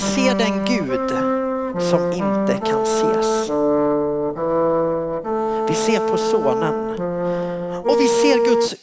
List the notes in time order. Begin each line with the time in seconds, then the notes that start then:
0.00 G3
0.87 C4
1.74 F3
2.17 G3
2.60 A3
3.46 D3
4.34 E3
5.23 A3
6.96 F3
7.83 A#3